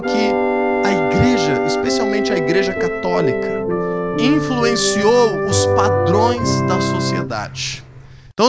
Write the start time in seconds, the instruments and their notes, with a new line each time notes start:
0.00 tuba B3, trombone D4, horn G4, trumpet F5
1.84 tuba C4, trombone C4, trumpet E5
2.26 tuba B3
2.75 tuba A3, horn A4
3.18 tuba G3
3.66 tuba F3, trumpet D5
4.13 tuba D3
4.59 tuba G3, horn G4
5.47 tuba G2, trombone B3
5.95 horn F4
6.36 tuba C3, trombone G3, horn E4, trumpet C5